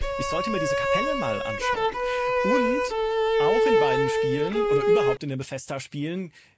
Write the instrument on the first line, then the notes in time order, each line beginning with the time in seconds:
violin
0.01 C#5
1.60 B4
1.75 A4
1.93 B4
2.89 A4
4.52 G#4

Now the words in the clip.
ich sollte mir diese Kapelle mal anschauen. Und auch in beiden Spielen oder überhaupt in den Bethesda-Spielen